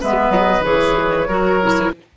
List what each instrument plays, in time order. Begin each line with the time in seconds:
0.00 bassoon G#3, clarinet B3, oboe B4, flute E5
0.29 bassoon F#3, flute D#5
0.62 bassoon E3, clarinet G#4, flute C#5
1.27 bassoon F#3, clarinet F#4, oboe A#4
1.61 clarinet E4